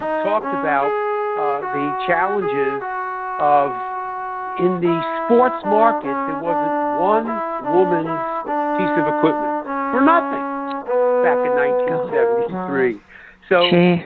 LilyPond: \new Staff \with { instrumentName = "trombone" } { \time 4/4 \tempo 4 = 149 dis'4 cis'4 gis'2 | fis'2 gis'4 fis'4~ | fis'1 | e'2 d'4 cis'4 |
d'2 e'4 d'4 | e'4 d'2. | cis'2. b4~ | b2 ais4 fis4 | }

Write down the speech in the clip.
talked about uh, the challenges of in the sports market there wasn't one woman's piece of equipment for nothing back in 1973. So Gee.